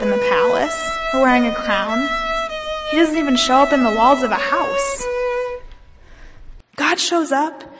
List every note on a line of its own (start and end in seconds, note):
0.00 0.62 B4
0.64 1.26 E5
1.28 1.88 D#5
1.88 2.49 E5
2.49 3.10 D#5
3.13 4.35 E5
4.35 4.97 C#5
4.98 5.60 B4